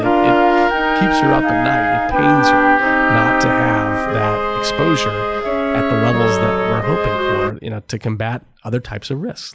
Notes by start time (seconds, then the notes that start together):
0.00 D4 F4 A#4 F5
0.69 D#4 G5
1.42 G#4 F5
2.09 B3 D4 G4 G5
2.78 C4 D#4 D#5
4.05 G#4
4.18 G#3 C5
5.41 C#4 C#5 E5
6.10 F#3 A4 D#5
6.80 G#3 G#4 C5
7.14 F#4